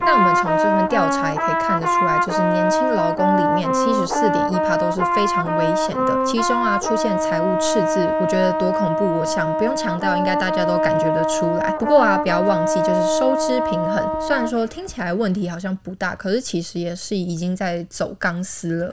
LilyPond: \new Staff \with { instrumentName = "trombone" } { \time 4/4 \tempo 4 = 132 f'4 dis'4 cis'4 e'4 | f'4 dis'2 d'4 | c'4 d'4 dis'4 f'4 | dis'4 c'4 f'4 dis'4~ |
dis'1~ | dis'2 d'4 dis'4~ | dis'2 d'4 dis'4~ | dis'1 | }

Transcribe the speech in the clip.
那我们从这份调查也可以看得出来，就是年轻劳工里面七十四点一趴都是非常危险的，其中啊出现财务赤字，我觉得多恐怖，我想不用强调，应该大家都感觉得出来。不过啊，不要忘记，就是收支平衡，虽然说听起来问题好像不大，可是其实也是已经在走钢丝了。